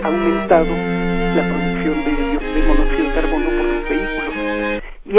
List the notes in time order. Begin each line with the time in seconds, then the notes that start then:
0.00 G3 G4 A#4 E5
0.47 F3 C4 A4 F5
1.90 A#3 C#4 A#4
2.40 C4 D#4 G#4 G#5
2.88 C#4
3.13 D#4
3.34 D4 F4 A#4
3.82 D#4 G5
4.29 G#3 C5 G#5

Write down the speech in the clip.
ha aumentado la producción de, de monóxido de carbono por los vehículos. Y